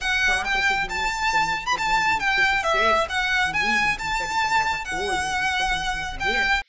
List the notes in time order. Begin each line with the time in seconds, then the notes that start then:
0.00 F#5
0.44 G5
0.89 A5
1.65 B5
1.78 A5
2.19 G5
2.63 E5
3.09 F#5
3.53 G#5
3.98 A5
4.84 F#5
6.19 G5